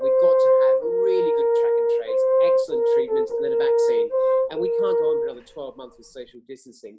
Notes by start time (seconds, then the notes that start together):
0.00 C5
0.81 A#4
2.05 C5
2.68 A#4
3.07 A4
3.30 A#4
4.10 C5
4.53 A#4